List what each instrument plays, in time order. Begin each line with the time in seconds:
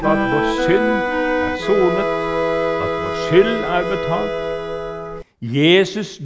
0.00 bassoon G3, clarinet E4 G5, viola B4
0.29 bassoon A3
0.54 bassoon B3, clarinet F#5
1.06 clarinet D#4
1.58 bassoon E3, clarinet G#4 E5